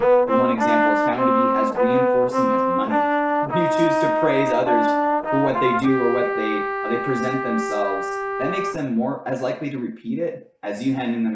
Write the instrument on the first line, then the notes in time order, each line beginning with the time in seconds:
trombone
0.00 B3
0.27 C4
0.59 D4
1.16 C4
1.76 B3
2.31 C4
2.90 D4
3.49 D#4
4.65 D4
5.24 D#4
5.53 F4
5.83 G4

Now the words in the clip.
for one example, is found to be as reinforcing as money. When you choose to praise others for what they do or what they how they present themselves, that makes them more as likely to repeat it as you handing them